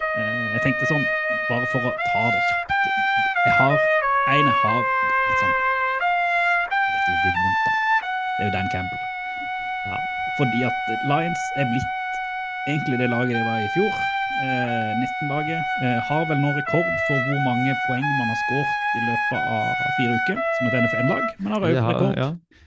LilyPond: \new Staff \with { instrumentName = "trumpet" } { \time 4/4 \tempo 4 = 90 dis''2. f''4 | g''4 f''8 dis''8 cis''4 c''4~ | c''4 f''4 g''4 a''4 | fis''1~ |
fis''1 | g''2 fis''2~ | fis''4 e''4 fis''4 gis''4~ | gis''4 fis''4. e''4. | }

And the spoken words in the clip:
Eh, jeg tenkte sånn, bare for å ta det kjapt Jeg har en jeg har litt sånn Rett og slett litt vondt da. Det er jo Dan Campbell. Ja. Fordi at Lions er blitt egentlig det laget de var i fjor. Eh, nesten laget. Eh, har vel nå rekord for hvor mange poeng man har skåret i løpet av fire uker, som et NFL-lag. Men har også rekord ja.